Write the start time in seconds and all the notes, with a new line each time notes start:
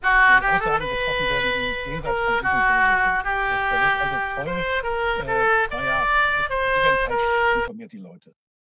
0.02 F#4
0.40 G4
0.60 A4
0.79 B4
2.04 A#4
2.43 F#4
3.24 G4
4.46 C5
4.83 A#4
5.27 A4
5.70 D5
6.49 C5
7.09 A#4